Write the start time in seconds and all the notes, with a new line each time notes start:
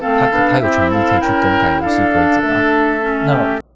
0.00 A3 C4 A4 F5
0.30 B3 D4
0.59 C4 E4 G4 E5
0.90 A4 F5
1.21 C#4 A#4 G5
1.80 D4 A4 F5
2.11 D4
2.41 A3 E5
3.00 C#4
3.30 G4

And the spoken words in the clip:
他可他有权利可以去更改游戏规则啊。那